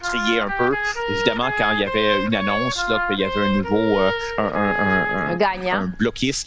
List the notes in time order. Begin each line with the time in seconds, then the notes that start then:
0.00 F4
0.48 G4
0.72 G#4
0.95 A#4
1.41 G#4
1.85 C5
2.30 C#5
2.75 F4
3.17 C5
3.64 A#4
4.53 G#4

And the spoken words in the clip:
criaient un peu. Évidemment, quand il y avait une annonce là qu'il y avait un nouveau euh, un, un, un, gagnant. un, bloquiste